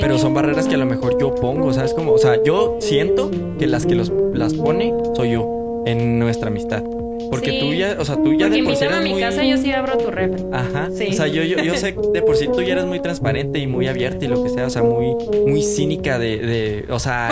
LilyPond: \new Staff \with { instrumentName = "tuba" } { \time 4/4 \tempo 4 = 118 dis'4 c'4 b4 c'8 ais8 | a4 ais8 gis8 g8 f8 dis8 f8 | g8 dis8 ais2.~ | ais1 |
dis'4 cis'4. c'8 cis'8 ais8 | fis2.~ fis8 gis8 | a8 b8 cis'4 cis4 fis4 | b4 ais4 gis4 fis4 | }